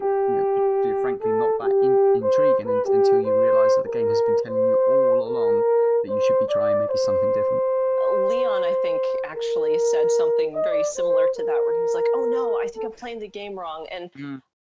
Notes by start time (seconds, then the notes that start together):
0.00 G4
1.20 A4
1.63 G4
2.21 C5
2.65 B4
2.85 G4
3.23 C5
3.85 A#4
4.46 C5
5.25 A#4
6.07 C5
6.48 D5
6.88 C5
9.33 A#4
10.53 D#5
10.71 D5
10.95 C5
11.35 A#4
12.74 A4